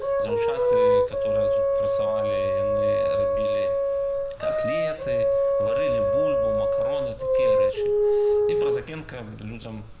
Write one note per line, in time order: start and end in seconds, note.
0.00 0.28 C#5
0.28 0.54 A#4
0.54 1.09 B4
1.10 4.40 C#5
4.40 4.95 D#5
4.98 7.18 C#5
7.18 7.73 C5
7.73 8.83 G#4